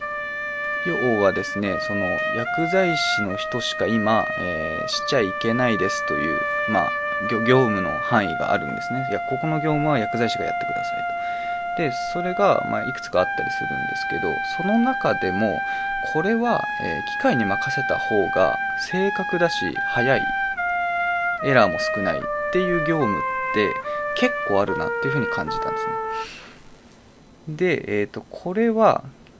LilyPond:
\new Staff \with { instrumentName = "trumpet" } { \time 4/4 \tempo 4 = 73 d''2 dis''4 f''4 | dis''2 d''2~ | d''2 f''2~ | f''1 |
g''1 | gis''4 g''2 gis''4 | g''4 f''4 dis''4 d''4 | c''4 d''4 ais'4 a'4 | }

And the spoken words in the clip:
要はですねその薬剤師の人しか今、えー、しちゃいけないですという、まあ、業務の範囲があるんですね。いやここの業務は薬剤師がやってくださいと。でそれが、まあ、いくつかあったりするんですけどその中でもこれは、えー、機械に任せた方が正確だし早いエラーも少ないっていう業務って結構あるなっていうふうに感じたんですね。で、えーとこれは